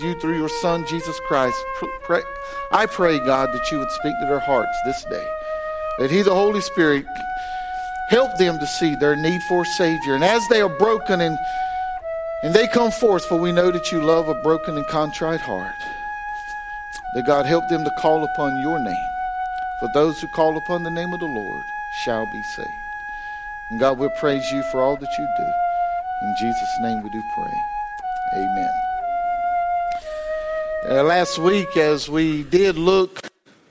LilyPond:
\new Staff \with { instrumentName = "flute" } { \time 4/4 \tempo 4 = 60 ais'4 c''4 cis''4 dis''4 | f''4 dis''4 cis''4 fis''4~ | fis''4 gis''4 ais''8 cis''8 fis''4 | e''4 dis''2 gis''4~ |
gis''4 fis''2. | gis''1 | e''4 f''4 fis''4 gis''4 | fis''4 f''4 dis''4 cis''4 | }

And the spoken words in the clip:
you through your Son, Jesus Christ, pray, I pray, God, that you would speak to their hearts this day. That He, the Holy Spirit, help them to see their need for a Savior. And as they are broken and, and they come forth, for we know that you love a broken and contrite heart, that God help them to call upon your name. For those who call upon the name of the Lord shall be saved. And God, we'll praise you for all that you do. In Jesus' name we do pray. Amen. Uh, last week, as we did look